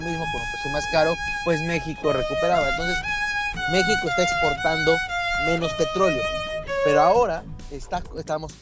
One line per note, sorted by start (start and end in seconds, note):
0.00 2.03 G#5
2.03 2.54 D#5
2.54 2.79 F5
2.79 3.03 F#5
3.03 3.54 G#5
3.56 4.06 F#5
4.06 4.57 F5
4.57 5.08 F#5
5.08 5.59 F5
5.61 6.64 D#5
6.67 7.18 C#5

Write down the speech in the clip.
mismo con un precio más caro, pues México recuperaba. Entonces, México está exportando menos petróleo, pero ahora está, estamos